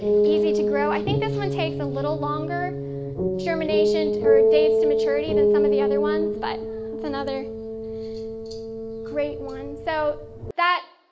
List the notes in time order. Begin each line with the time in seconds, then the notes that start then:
0.00 G#3
1.06 C#3
3.18 F#3
3.67 G#3
4.21 A3
5.28 G#3
6.33 A3